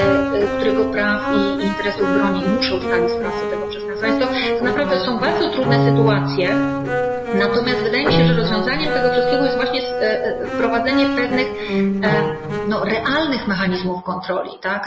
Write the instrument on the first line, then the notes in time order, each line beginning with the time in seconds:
double bass
0.00 C#4
0.42 C4
1.22 C#4
1.58 D#4
2.00 C#4
2.40 C4
2.81 A#3
3.22 G#3
4.02 C#4
4.22 C4
4.40 A#3
4.64 G#3
4.82 F#3
5.24 G#3
5.64 C#3
6.44 C#4
6.86 B3
7.25 A#3
7.66 G#3
8.10 E3
8.46 F#3
8.84 B3
10.47 C4
10.88 C#4
11.29 G#3
11.66 G3
12.08 D#3
12.48 G#3